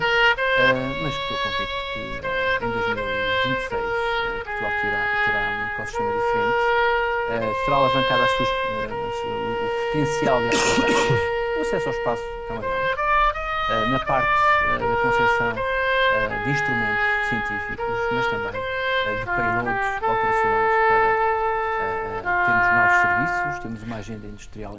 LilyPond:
\new Staff \with { instrumentName = "oboe" } { \time 4/4 \tempo 4 = 81 ais'8 c''8 cis''2 c''8 ais'8 | c''4 ais'4 gis'2 | ais'2 c''2 | ais'1~ |
ais'4 c''8 d''8 dis''4 d''4 | ais'4 c''4 gis'2 | ais'4 c''4 f'8 g'8 a'4~ | a'2 f'2 | }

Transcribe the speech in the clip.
uh, mas que estou convicto que uh, em 2026 Portugal terá, terá um ecossistema diferente, será alavancado as suas, o, o, potencial de algumas O acesso ao espaço é uma delas. na parte da concepção de instrumentos científicos, mas também de payloads operacionais para uh, termos novos serviços, temos uma agenda industrial